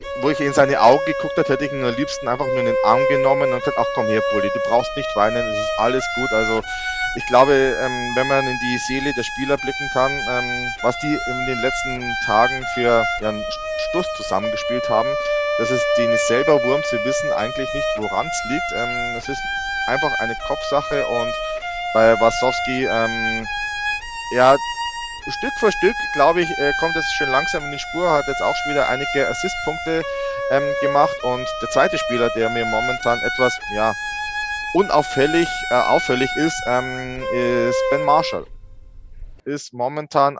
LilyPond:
\new Staff \with { instrumentName = "violin" } { \time 4/4 \tempo 4 = 50 cis''2 c''4 cis''4 | dis''4 f''8 fis''8 gis''2 | g''4 f''4 g''8 f''8 dis''4 | d''2~ d''8 dis''8 f''4 |
g''4 dis''4 f''4 g''8 gis''8 | ais''4 gis''4 g''4 f''4~ | f''4 cis''4 dis''4 f''8 fis''8 | gis''4 fis''2 c''4 | }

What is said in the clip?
wo ich in seine Augen geguckt habe, hätte ich ihn am liebsten einfach nur in den Arm genommen und gesagt, ach komm her, Bulli, du brauchst nicht weinen, es ist alles gut. Also ich glaube, ähm, wenn man in die Seele der Spieler blicken kann, ähm, was die in den letzten Tagen für ja, einen Stuss zusammengespielt haben, das ist denen selber Wurm, sie wissen eigentlich nicht, woran es liegt. Ähm, es ist einfach eine Kopfsache und bei Wasowski, ähm, ja, Stück für Stück, glaube ich, äh, kommt es schön langsam in die Spur, hat jetzt auch schon wieder einige Assistpunkte ähm, gemacht. Und der zweite Spieler, der mir momentan etwas, ja, unauffällig, äh, auffällig ist, ähm, ist Ben Marshall. Ist momentan mhm.